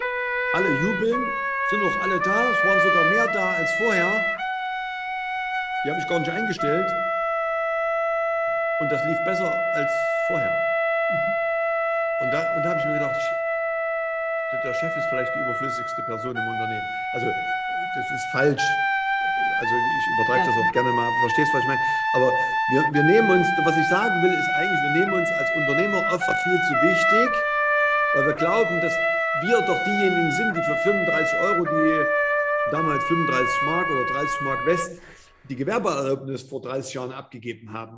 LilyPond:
\new Staff \with { instrumentName = "trumpet" } { \time 4/4 \tempo 4 = 55 b'4 cis''4 d''4 e''4 | fis''2 e''2~ | e''1~ | e''2. fis''4~ |
fis''4 g''4 a''4 ais''8 a''8~ | a''4 g''4 fis''4 e''4 | fis''8 e''8 d''4 e''4 fis''4 | e''4 d''4 cis''2 | }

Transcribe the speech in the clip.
alle jubeln, sind auch alle da. Es waren sogar mehr da als vorher. Die habe ich gar nicht eingestellt. Und das lief besser als vorher. Mhm. Und da, und da habe ich mir gedacht, der Chef ist vielleicht die überflüssigste Person im Unternehmen. Also das ist falsch. Also ich übertrage ja. das auch gerne mal, verstehst du, was ich meine? Aber wir, wir nehmen uns, was ich sagen will, ist eigentlich, wir nehmen uns als Unternehmer oft viel zu wichtig, weil wir glauben, dass wir doch diejenigen sind, die für 35 Euro, die damals 35 Mark oder 30 Mark West, die Gewerbeerlaubnis vor 30 Jahren abgegeben haben.